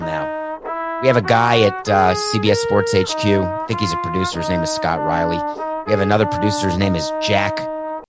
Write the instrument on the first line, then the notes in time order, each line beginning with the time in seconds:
trombone
0.00 D#4
0.66 E4
1.23 F#4
1.86 G#4
2.45 A#4
3.08 D#4
3.71 F4
4.34 D#4
4.94 D4
5.58 D#4
5.86 G#4
6.20 D4
6.79 D#4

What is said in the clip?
now? We have a guy at uh, CBS Sports HQ. I think he's a producer. His name is Scott Riley. We have another producer. His name is Jack.